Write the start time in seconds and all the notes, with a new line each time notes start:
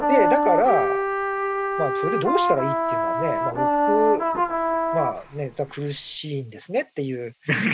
0.00 D4
0.65 G4
2.25 F4
2.57 E4
3.55 D4
4.19 E4
4.35 F4
4.49 E4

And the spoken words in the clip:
で、だから、まあ、それでどうしたらいいっていうのはね、まあ僕、まあね、苦しいんですねっていう。